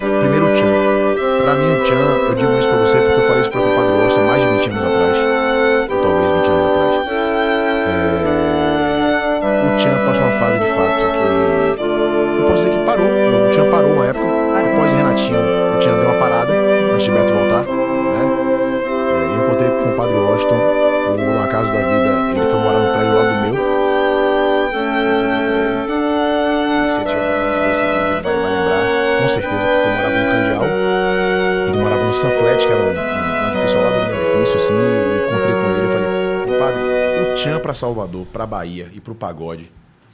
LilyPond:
<<
  \new Staff \with { instrumentName = "violin" } { \time 4/4 \tempo 4 = 51 b'4 e''4 fis''4 g''4 | fis''4 g''2 fis''4 | e''2 d''2 | e''4 d''2 c''4~ |
c''4 d''4 e''4 fis''4 | g''2 fis''4 e''4 | fis''4 g''4 fis''4 dis''4 | e''8 dis''8 cis''2 dis''4 | }
  \new Staff \with { instrumentName = "clarinet" } { \time 4/4 g'2 a'4 g'4 | a'4 g'4 a'2 | b'4 a'8 g'8 f'4 g'4 | e'4 a'4 g'8 f'8 e'4 |
g'2. a'4 | g'4 a'2 b'4 | cis''4 b'4 ais'4 b'4~ | b'2 ais'4 b'4 | }
  \new Staff \with { instrumentName = "horn" } { \time 4/4 d'4 c'2 d'4 | c'4 d'4 e'4. d'8~ | d'8 cis'16 b16 cis'4 a4 b4 | c'2 b4 c'4 |
e'4 d'4 c'2 | d'4 a4 d'2 | cis'4 d'8 e'8 fis'2 | b4 gis'4 fis'2 | }
  \new Staff \with { instrumentName = "bassoon" } { \time 4/4 g4 c'8 b8 a4 b4 | a4 b4 cis'4 d'4 | g4 a4 d4 g4 | a8 g8 f4 g4 c4 |
c'4 b4 c'4 a4 | b4 cis'4 d'4 gis4 | ais4 b8 cis'8 fis4 b8 ais8 | gis8 fis8 e8 cis8 fis4 b,4 | }
>>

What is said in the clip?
Primeiro, o Tchan. Pra mim, o Tchan, eu digo isso pra você porque eu falei isso pra compadre Osta mais de 20 anos atrás. Ou talvez 20 anos atrás. É, O Tchan passou uma fase de fato que. Eu posso dizer que parou. O Tchan parou uma época. Parou. Após Renatinho, o Tchan deu uma parada antes de Beto voltar. Né? É, eu encontrei com o compadre Washington. Por um acaso da vida, ele foi morar num prédio ao lado do meu. Eu encontrei com ele. E se ele tiver a oportunidade de ver esse vídeo, ele vai, vai lembrar, com certeza, porque eu morava no Candial. Ele morava no Sunflat, que era um, um, um edifício ao lado do meu edifício, assim, e, e encontrei com ele. Eu falei, compadre, o Tchan para Salvador, para Bahia e para o pagode